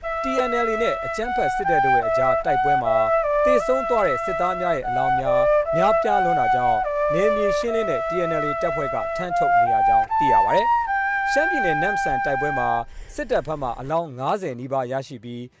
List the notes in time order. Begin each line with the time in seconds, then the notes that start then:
0.02 E5
1.22 F#5
1.63 G5
2.02 E5
2.43 F#5
2.83 E5
3.23 D5
3.59 E5
4.81 F#5
5.24 D5
5.65 E5
6.03 F#5
6.84 D5
7.66 E5
9.27 F5
9.65 G5
10.09 A5
10.47 A#5
10.86 G5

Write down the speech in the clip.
TNL နဲ့အကြမ်းဖက်စစ်တပ်တို့ရဲ့အကြားတိုက်ပွဲမှာ တေဆုံးသွားတဲ့စစ်သားများရဲ့အလောင်းများများပြားလွန်းတာကြောင့် နေမြေရှင်းလင်းတဲ့ TNL တပ်ဖွဲ့ကထမ်းထုတ်နေရကြောင်းသိရပါဗျ။ ရှမ်းပြည်နယ်နမ်ဆန်တိုက်ပွဲမှာ စစ်တပ်ဘက်မှအလောင်း90နီးပါးရရှိပြီး